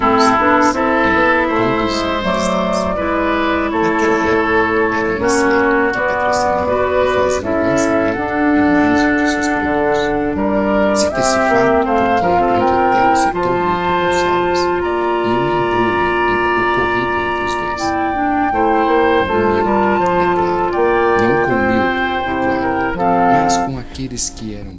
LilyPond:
<<
  \new Staff \with { instrumentName = "flute" } { \time 4/4 \tempo 4 = 81 a'4 e''2 d''4~ | d''4 cis''2. | d''2 e''4 fis''4~ | fis''2 d''4 e''4 |
f''4 g''4 a''2 | ais''1 | g''2 a''2 | g''2. f''4 | }
  \new Staff \with { instrumentName = "oboe" } { \time 4/4 e'4 a'4 c''2 | b'4 a'2 fis'4~ | fis'4 b'4 a'2~ | a'2 ais'4 g'4 |
c''8 ais'16 a'16 ais'4 c''2 | d''1~ | d''4 c''4. ais'8 c''8 a'8 | d''4 c''4. ais'8 a'4 | }
  \new Staff \with { instrumentName = "clarinet" } { \time 4/4 c'8 d'8 e'2 a4 | e'2. cis'4 | b4 fis'4 e'4 d'4~ | d'2. c'4~ |
c'8 f'4 e'8 f'2~ | f'1 | e'8 d'8 e'4 f'2~ | f'2 e'4 c'4 | }
  \new Staff \with { instrumentName = "bassoon" } { \time 4/4 a8 b8 c'8 b8 a8 gis8 fis4 | gis4 a2 ais4 | b2 cis'4 d'4~ | d'4 d4 g4 c'8 ais8 |
a8 f16 c'4~ c'16 f2 | ais1~ | ais4 a8 ais8 a8 g8 f4 | ais4 c'4 c4 f4 | }
>>